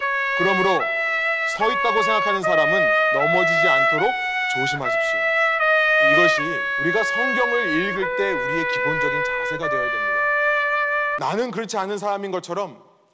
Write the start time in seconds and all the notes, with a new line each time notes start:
0.00 C#5
0.79 E5
1.60 C#5
2.42 D#5
3.19 E5
3.98 F#5
4.84 E5
5.59 D#5
6.38 C#5
8.01 B4
9.61 D5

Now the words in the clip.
그러므로 서 있다고 생각하는 사람은 넘어지지 않도록 조심하십시오. 이것이 우리가 성경을 읽을 때 우리의 기본적인 자세가 되어야 됩니다. 나는 그렇지 않은 사람인 것처럼